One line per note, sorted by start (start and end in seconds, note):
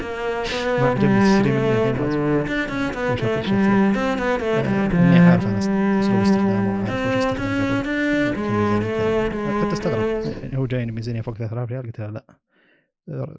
0.00 0.49 A#3
0.50 0.96 B3
0.96 1.45 G3
1.45 1.94 A3
1.97 2.46 D3
2.47 2.68 D4
2.68 2.93 C#4
2.93 3.18 B3
3.19 3.44 A3
3.46 3.94 G3
3.94 4.18 C4
4.18 4.40 B3
4.40 4.64 A3
4.65 4.90 G3
4.92 5.38 F3
5.38 6.86 G3
6.87 7.36 C4
7.37 7.84 C#4
7.84 8.33 D4
8.35 8.81 G#3
8.81 9.31 A3
9.31 9.80 G#3
9.81 10.31 A3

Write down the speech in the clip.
ما عجبني تشتري مني الحين يعني هو شرط الشخص ذاك. لاني عارف أنا أسلوب استخدامه وعارف وش استخدم قبل وكم ميزانيته يعني. حتى استغرب يعني هو جايني ميزانية فوق 3000 ريال؟ قلت له لا.